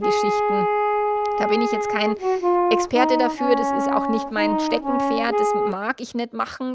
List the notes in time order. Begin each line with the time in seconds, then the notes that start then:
0.00 G#4
2.17 F#4
2.38 F4
2.91 D#4
3.34 C#4
4.33 D#4
4.80 C#4
5.28 G#4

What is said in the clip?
Geschichten. Da bin ich jetzt kein Experte dafür. Das ist auch nicht mein Steckenpferd. Das mag ich nicht machen.